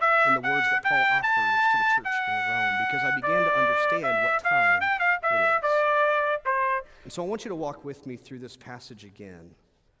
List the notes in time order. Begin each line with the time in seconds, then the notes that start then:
0.00 E5
0.43 F#5
0.83 G5
1.22 A5
2.04 F#5
3.22 D5
4.02 E5
4.43 F5
4.80 G5
4.99 F5
5.22 E5
5.62 D5
6.45 C5